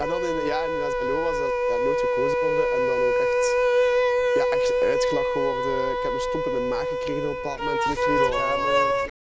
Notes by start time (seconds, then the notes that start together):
0.00 B4
7.57 A#4
7.95 B4
8.31 C#5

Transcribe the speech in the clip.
En dan in, ja, in Lazalo was dat ja, nooit gekozen worden en dan ook echt, ja, echt uitgelachen geworden. Ik heb een stomp in mijn maag gekregen op een bepaald moment in de kleedkamer.